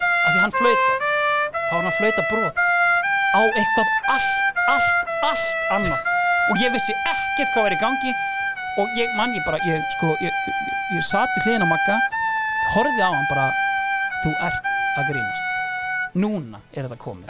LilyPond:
\new Staff \with { instrumentName = "trumpet" } { \time 4/4 \tempo 4 = 119 f''4 c''4 d''4 e''4~ | e''4 f''4 g''4 a''4 | g''4 f''4 e''2 | f''4 g''2.~ |
g''4 fis''2 g''4~ | g''2 fis''4 g''4 | a''2 g''2 | fis''4 g''4 fis''2 | }